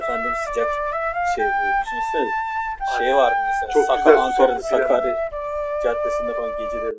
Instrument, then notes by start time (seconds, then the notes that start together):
flute
0.00 E5
0.46 D5
0.92 E5
1.13 F5
1.38 G5
1.85 A5
2.79 G5
3.66 F#5
4.61 E5
5.31 D5